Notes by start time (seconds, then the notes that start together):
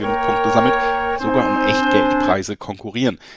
0.00 A#3 A#4 C#5 G5
1.18 C4 D#4 C5 G#5
1.77 D4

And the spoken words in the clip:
genug Punkte sammelt, sogar um Echtgeldpreise konkurrieren.